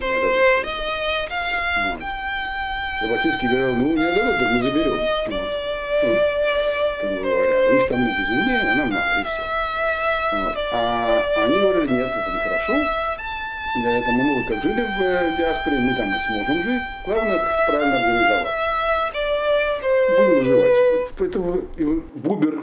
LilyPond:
\new Staff \with { instrumentName = "violin" } { \time 4/4 \tempo 4 = 91 c''4 dis''4 f''4 g''4~ | g''2 f''4 dis''4 | d''2. c''4 | g''4. f''8 e''2 |
d''2 e''2 | a''2 g''2~ | g''2 e''4 f''4 | e''4 d''4 c''4 b'4 | }